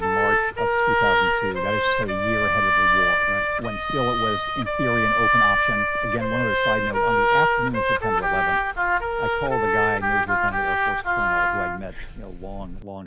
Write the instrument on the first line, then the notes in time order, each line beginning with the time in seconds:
oboe
0.00 A4
0.56 A#4
1.54 C5
2.07 D5
3.63 D#5
4.65 D5
6.20 C5
6.93 A#4
7.73 C5
8.01 A4
8.21 G4
8.76 F4
9.00 A#4
9.49 A4
10.01 G4
10.27 F4
10.51 G4
11.04 F4